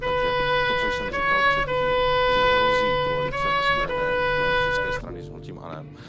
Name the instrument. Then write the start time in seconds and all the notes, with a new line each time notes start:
oboe
0.01 B4
1.12 C#5
1.67 B4
3.31 C#5
3.88 B4